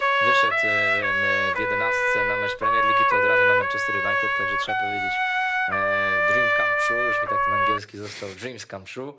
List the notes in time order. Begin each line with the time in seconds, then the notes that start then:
0.00 C#5
0.51 E5
1.02 C#5
1.54 B4
2.61 C#5
3.10 B4
3.61 C#5
4.67 F#5
5.71 D5
7.26 C#5